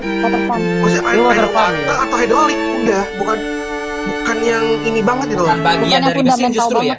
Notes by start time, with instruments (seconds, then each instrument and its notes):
0.00 cello G3, viola E4, violin A#4 G5
0.52 cello F3, viola F4, violin A4 A5
0.99 cello A#3, violin D5 F5
1.51 viola A#4, violin G5
1.97 cello A3, viola E4, violin C#5 A5
2.96 cello D4, viola D4, violin A4 F#5
4.48 cello D3
5.42 cello A3, viola C#4, violin E5
5.64 violin G4